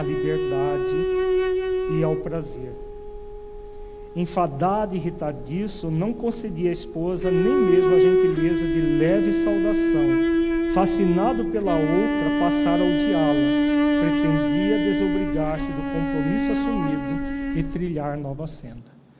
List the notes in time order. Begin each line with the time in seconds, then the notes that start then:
0.00 F#4
2.21 G#4
7.22 F#4
8.35 E4
11.65 D4
15.56 C#4